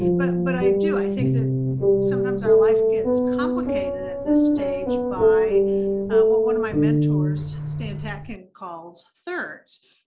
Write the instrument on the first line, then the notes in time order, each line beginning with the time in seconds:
tuba
0.00 F3
0.60 G3
1.19 C3
1.81 G3
2.44 A3
3.04 B3
3.66 C#4
4.26 D4
4.57 C#4
4.86 B3
5.19 A3
5.49 G3
6.09 A3
6.72 D3